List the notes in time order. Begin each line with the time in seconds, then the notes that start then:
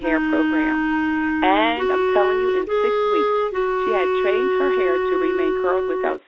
0.02 D#4
1.76 F#4
2.66 G#4
3.51 F#4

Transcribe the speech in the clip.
hair program. And I'm telling you, in six weeks, she had trained her hair to remain curled without